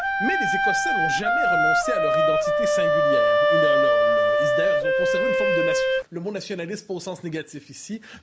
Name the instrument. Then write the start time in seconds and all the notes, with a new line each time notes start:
clarinet
0.00 G5
1.23 F5
1.83 D#5
2.42 D5
4.82 C5